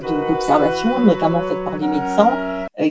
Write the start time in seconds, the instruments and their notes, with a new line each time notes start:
0.00 bassoon D#3, clarinet F#4, oboe B4, flute F#5
0.47 bassoon E3
0.92 bassoon F#3, flute C#5
1.79 clarinet C#4, oboe A#4, flute F#5
2.26 flute E5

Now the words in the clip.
d'observations, notamment faites par des médecins, euh,